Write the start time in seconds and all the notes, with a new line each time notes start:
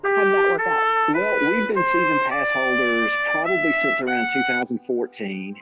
0.03 G4
0.58 A4
1.14 B4
1.75 C5
2.30 D5
3.45 E5
4.06 F#5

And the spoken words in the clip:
How did that work out? Well, we've been season pass holders probably since around 2014.